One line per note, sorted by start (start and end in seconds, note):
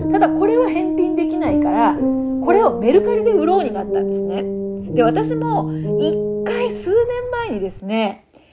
0.00 1.45 D#4
1.46 1.95 D4
1.98 2.44 C4
2.44 2.90 A#3
2.90 3.87 G#3
3.87 4.84 G3
4.89 5.83 D#3
5.83 6.80 G#3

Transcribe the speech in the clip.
ただこれは返品できないから、これをメルカリで売ろうになったんですね。で、私も一回数年前にですね、